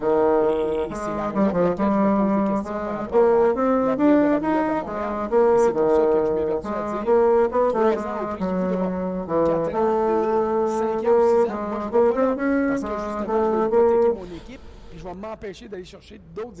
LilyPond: \new Staff \with { instrumentName = "bassoon" } { \time 4/4 \tempo 4 = 136 dis2 gis4 g8 f8 | g2 gis4 ais4 | c'4 d'4 dis'4 gis4 | ais4 dis2 gis4 |
ais4 b8 a8 gis4 fis4~ | fis4 e4 a2~ | a4 ais4 gis4 ais8 c'8 | cis'4 gis4 a4 ais4 | }